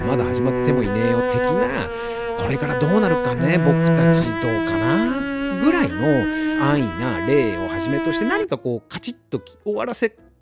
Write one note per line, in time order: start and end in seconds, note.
0.00 0.83 B2
0.85 1.70 B3
1.70 2.52 A#3
2.52 3.36 B3
3.37 4.22 E3
4.23 5.07 E4
5.07 5.90 C#4
5.90 6.74 D#4
6.78 8.44 E4